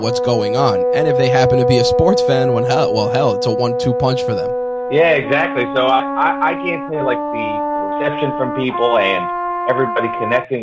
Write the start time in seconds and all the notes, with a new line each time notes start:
0.00 B3
5.21 C#4
6.92 D4
8.71 F4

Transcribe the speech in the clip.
what's going on. And if they happen to be a sports fan, when hell, well, hell, it's a one-two punch for them. Yeah, exactly. So I, I, I can't say like the reception from people and everybody connecting